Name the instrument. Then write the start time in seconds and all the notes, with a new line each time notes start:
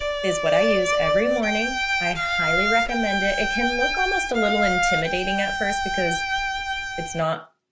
violin
0.00 D5
1.42 G5
2.15 F5
2.89 G5
4.34 F5
5.04 G5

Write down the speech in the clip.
is what I use every morning. I highly recommend it. It can look almost a little intimidating at first because it's not